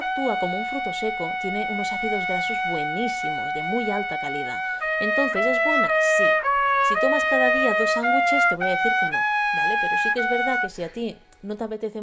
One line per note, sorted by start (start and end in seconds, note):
0.00 4.80 F#5
4.80 5.34 D#5
5.34 5.88 E5
5.88 6.41 D#5
6.43 6.94 C#5
6.94 8.01 D#5
8.02 8.56 F5
8.59 9.11 F#5
9.11 10.16 G#5
10.16 10.70 F#5